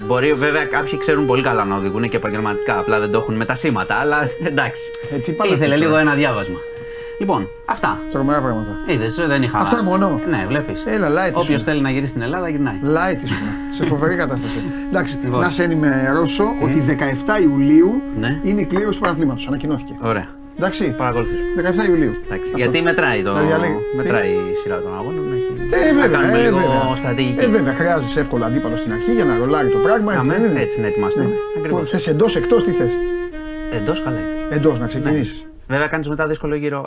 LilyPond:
\new Staff \with { instrumentName = "viola" } { \time 4/4 \tempo 4 = 54 g'2 gis'4 ais'4~ | ais'2. dis'4~ | dis'2. cis'4~ | cis'1~ |
cis'2~ cis'8 dis'8 f'4 | fis'4 gis'4. fis'8 f'4 | cis'4. dis'8 f'8 g'8 gis'4~ | gis'4 f'4 dis'2 | }